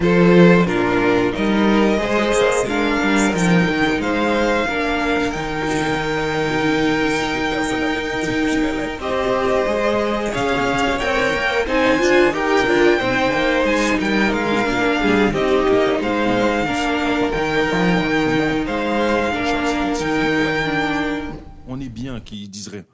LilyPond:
<<
  \new Staff \with { instrumentName = "violin" } { \time 4/4 \tempo 4 = 90 c''4 ais'4 dis''2 | f''4 g''4 f''2 | g''1~ | g''4. dis''2 f''8~ |
f''8 g''4 gis''4 g''4.~ | g''8 gis''8 g''8 f''4. dis''4 | f''2 g''2 | f''2 g''2 | }
  \new Staff \with { instrumentName = "violin" } { \time 4/4 a'4 f'4 ais'4 c''4 | ais'2 c''4 ais'4~ | ais'1~ | ais'4. c''2 cis''8~ |
cis''4. c''4 ais'4 c''8~ | c''4 ais'4. gis'8 g'4 | c''4 ais'2. | c''4 ais'2. | }
  \new Staff \with { instrumentName = "viola" } { \time 4/4 f'4 d'4 dis'4 gis'4 | d'4 dis'2 d'4 | dis'1~ | dis'4. g'4 gis'4.~ |
gis'8 ais'4 dis'8 f'8 g'8 f'8 dis'8~ | dis'2 d'4 dis'4~ | dis'4 d'4 dis'2~ | dis'4 d'4 dis'4 d'4 | }
  \new Staff \with { instrumentName = "cello" } { \time 4/4 f4 ais,4 g4 gis8 ais8 | gis8 g8 f8 dis8 gis4 ais4 | dis2.~ dis8 dis'8~ | dis'4. c'4 gis4 cis'8~ |
cis'8 c'8 ais8 c'8 d'8 dis'8 d'8 c'8 | ais8 gis8 g8 gis8 ais8 g8 c'8 ais8 | gis4 ais4 dis8 f8 dis4 | gis4 ais4 dis2 | }
>>